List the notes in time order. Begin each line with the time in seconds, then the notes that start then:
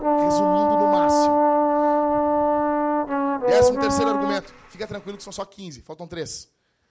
0.00 D4
3.07 C#4
3.39 B3
3.73 C#4